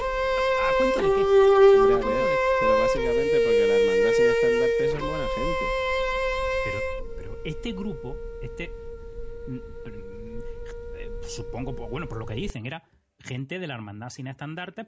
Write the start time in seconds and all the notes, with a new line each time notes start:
0.00 C5
1.00 G4
2.01 C5
2.96 A#4
5.00 C5
7.00 A#4